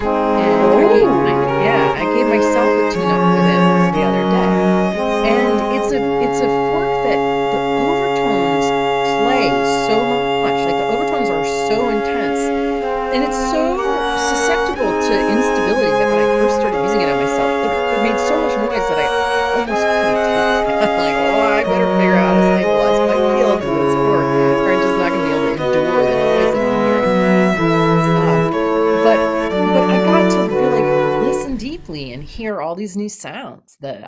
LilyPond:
<<
  \new Staff \with { instrumentName = "violin" } { \time 4/4 \tempo 4 = 61 gis'4. ais'8 c''4 cis''4 | dis''2 f''2~ | f''1~ | f''2 fis''4 gis''4~ |
gis''4 f''2 fis''4 | gis''8 fis''8 f''4 dis''2 | cis''2 dis''4 e''4~ | e''4 cis''4 d''4 b'4 | }
  \new Staff \with { instrumentName = "horn" } { \time 4/4 dis'4 f'8 g'8 gis'2 | ais'4 gis'2.~ | gis'1~ | gis'2 ais'4 gis'4 |
c''4 cis''2. | dis''4. cis''4. c''4 | gis'4. ais'8 b'2 | a'8 gis'8 a'2. | }
  \new Staff \with { instrumentName = "saxophone" } { \time 4/4 c'4 cis'4 dis'4 cis'4~ | cis'4 c'4 cis'2~ | cis'1~ | cis'4 c'4 cis'4 dis'4 |
gis'2. ais'4 | gis'2 ais'4 gis'8 fis'8 | e'2 fis'4 b4 | e'2 d'8 e'8 fis'4 | }
  \new Staff \with { instrumentName = "cello" } { \time 4/4 gis4 cis4 gis4 f4 | fis4 gis4 cis2~ | cis1 | cis'4 c'4 ais4 c'4 |
gis4 cis'4 b4 ais4 | c'4 cis'4 fis4 gis4 | cis4 cis'4 b8 a8 gis8 fis8 | e4 a4 fis4 d4 | }
>>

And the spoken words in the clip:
And I gave my Oh. yeah, I gave myself a tune up with it the other day. And it's a it's a fork that the overtones play so much. Like the overtones are so intense. And it's so susceptible to instability that when I first started using it on myself, it, it made so much noise that I almost couldn't take it. I'm like, oh, I better figure out how to stabilize my field to this fork, or I'm just not going to be able to endure the noise that I'm hearing. Um, but but I got to really like listen deeply and hear all these new sounds that